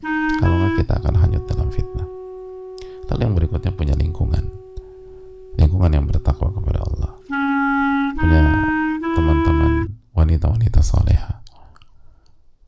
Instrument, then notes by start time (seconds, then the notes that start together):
clarinet
0.02 D#4
0.42 E4
0.83 F#4
7.29 C#4
8.15 D#4
9.00 E4